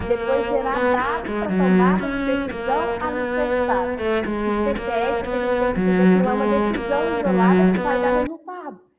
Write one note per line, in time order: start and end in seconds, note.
0.00 0.73 A#3
0.73 0.98 B3
1.00 1.25 A#3
1.27 1.48 G#3
1.48 1.98 F#3
1.99 2.49 C#4
2.50 3.00 A#3
3.00 3.98 B3
3.98 4.23 A3
4.25 4.75 G#3
4.77 5.25 A#3
5.25 5.75 B3
5.76 6.24 F#3
6.24 6.74 G#3
6.75 7.25 A#3
7.25 7.75 F#3
7.76 8.26 B3